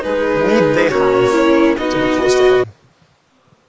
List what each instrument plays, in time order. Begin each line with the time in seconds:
0.00 bassoon G#3, cello D#4, viola G#4, violin B4
0.88 bassoon A#3, cello C#4, viola F#4, violin C#5
1.32 viola E4
1.77 bassoon B3, viola D#4, cello F#4, violin D#5
2.21 viola F#4